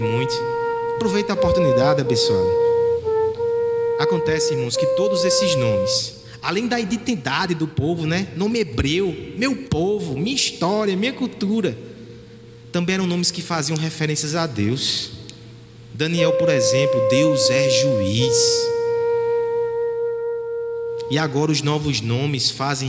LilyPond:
\new Staff \with { instrumentName = "horn" } { \time 4/4 \tempo 4 = 89 ais'2 c''4 ais'4~ | ais'8 a'8 ais'2 c''4~ | c''4 ais'2.~ | ais'1~ |
ais'1~ | ais'1 | c''2. ais'4~ | ais'1 | }